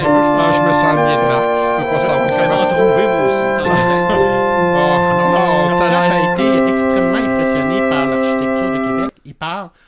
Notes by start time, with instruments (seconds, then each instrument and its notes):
0.00 tuba D4, trombone F4, horn D5, trumpet A5
0.93 tuba A#3, trumpet G5
1.83 trombone E4, horn C5
2.28 trombone D4
2.74 tuba A3, trombone E4
3.18 tuba G3
3.64 tuba F3, trombone F4, trumpet A5
4.13 tuba G3
4.56 tuba F3
6.36 tuba C4, trombone G4, trumpet E5